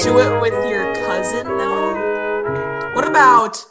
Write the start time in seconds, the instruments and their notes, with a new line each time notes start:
0.00 tuba G#2, trombone B3, horn D#4, trumpet G#4
0.27 trombone A#3
0.48 tuba G#3, trombone B3, horn G#4, trumpet D#5
0.71 tuba A#3, trombone C#4
0.96 tuba B3, trombone D#4
1.43 tuba G3, trombone E4, horn A#4, trumpet C#5
1.73 trombone D#4
1.94 tuba G#3, horn G#4, trumpet B4
2.43 tuba C#3, trombone E4, trumpet A#4
2.93 tuba D#3, trombone D#4, horn G4
3.17 trombone C#4